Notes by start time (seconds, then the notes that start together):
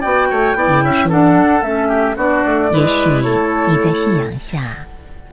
0.00 B3 F#4 D5 G5
0.30 A3 C#5
0.55 B3 E4 D5
0.83 C#4 E5
1.08 D4 A4 F#5
1.61 A3 C#4 E5
1.88 G4
2.16 B3 D4 F#4 D5
2.45 A3
2.69 G#3 E4 B4
3.21 A3 A4 C#5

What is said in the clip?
比如说，也许你在夕阳下，